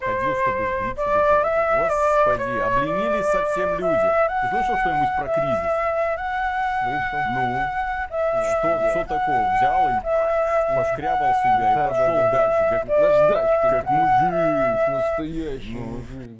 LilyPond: \new Staff \with { instrumentName = "flute" } { \time 4/4 \tempo 4 = 126 c''2 d''4 e''4 | d''4 cis''4 d''2 | e''4 fis''2 e''4~ | e''4 fis''2.~ |
fis''4 e''2 fis''4~ | fis''4 e''2 fis''4~ | fis''4 e''2 d''4 | e''4 fis''4 e''2 | }